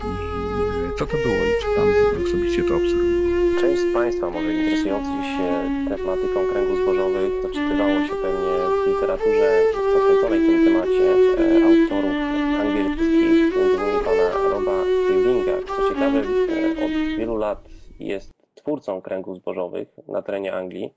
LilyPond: \new Staff \with { instrumentName = "viola" } { \time 4/4 \tempo 4 = 111 gis'2 ais'4 gis'4 | f'1 | dis'4 cis'2 fis'4~ | fis'2 d'4 g'4~ |
g'4 a'4 g'4 e'4 | fis'4 e'4 d'2 | e'4 fis'8 gis'8 a'8 g'8 fis'4~ | fis'4 g'8 cis'8 fis'8 e'8 dis'4 | }